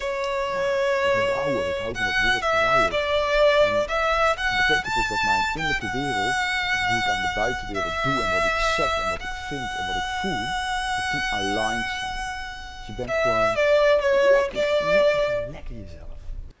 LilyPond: \new Staff \with { instrumentName = "violin" } { \time 4/4 \tempo 4 = 124 cis''1 | fis''4 e''4 d''2 | e''4 fis''4 a''4. g''8 | fis''1 |
e''2. fis''4~ | fis''1~ | fis''2. e''4 | d''4 cis''4 d''2 | }